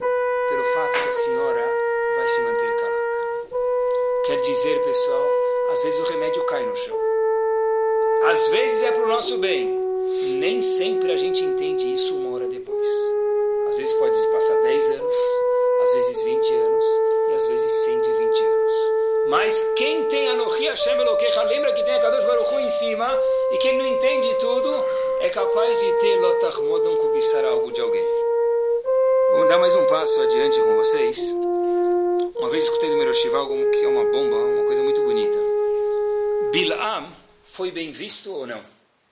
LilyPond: \new Staff \with { instrumentName = "horn" } { \time 4/4 \tempo 4 = 52 b'4 ais'2 b'4~ | b'2 a'2 | fis'2. gis'4 | a'4 b'4 a'2~ |
a'2 d''2 | c''2 ais'4 a'4 | ais'4 c''4 a'4 f'4 | ais'4 gis'2. | }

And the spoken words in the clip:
pelo fato que a senhora vai se manter calada. Quer dizer, pessoal, às vezes o remédio cai no chão. Às vezes é para o nosso bem. Nem sempre a gente entende isso uma hora depois. Às vezes pode passar 10 anos, às vezes 20 anos e às vezes 120 anos. Mas quem tem Anohi Hashem Elokecha, lembra que tem a Kadosh Baruch Hu em cima, e quem não entende tudo, é capaz de ter Lotachmod, não cobiçar algo de alguém. Vamos dar mais um passo adiante com vocês. Uma vez escutei do Miroshiva algo que é uma bomba, uma coisa muito bonita. Bilam foi bem visto ou não?